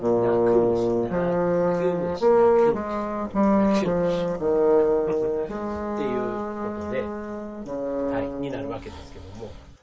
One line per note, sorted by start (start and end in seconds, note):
0.00 1.09 A#2
1.10 2.19 F3
2.20 2.73 A#3
2.73 3.27 G#3
3.34 3.83 G3
3.83 4.38 F3
4.38 5.47 D#3
5.48 7.65 G#3
7.65 8.74 C#3